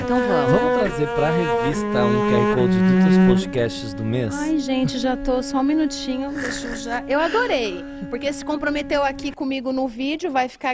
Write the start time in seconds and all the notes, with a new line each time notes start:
0.00 B3
0.88 A#3
1.73 G#3
2.58 F#3
3.41 C#4